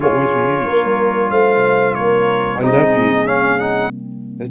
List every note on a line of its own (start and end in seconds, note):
0.00 0.66 C#4
0.00 2.59 F4
0.00 0.63 G#4
0.00 1.31 C#5
0.64 1.30 A#3
0.64 1.29 A#4
1.30 1.96 A3
1.30 1.96 C5
1.30 1.94 F5
1.94 2.62 A#3
1.94 2.60 A#4
1.94 2.59 C#5
2.60 3.25 C4
2.60 3.26 D#4
2.60 3.90 G#4
2.60 3.27 D#5
3.25 3.90 C#4
3.25 3.59 C#4
3.25 3.59 F5
3.59 3.90 D#4
3.59 3.90 F#5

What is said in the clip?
what words we use. I love you. There's